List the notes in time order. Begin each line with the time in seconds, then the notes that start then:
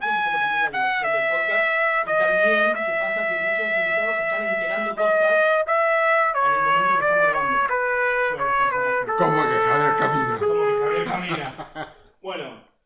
0.00 G#5
0.73 F#5
1.03 E5
2.06 D#5
2.75 E5
4.97 D#5
5.67 E5
6.34 C#5
7.00 D5
7.34 C#5
7.69 B4
8.38 C#5
8.71 B4
9.07 A4
10.40 G#4